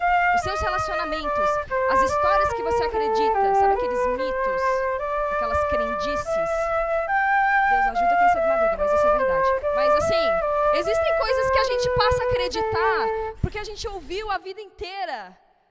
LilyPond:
\new Staff \with { instrumentName = "flute" } { \time 4/4 \tempo 4 = 144 f''4 dis''2 d''4 | c''4 d''4 ais'4 a'4 | g'4 b'4 c''2 | d''2. e''4~ |
e''4 g''2 f''4 | e''4 d''4 c''4 d''4 | e''4 d''4 e''4 c''4 | b'2 a'2 | }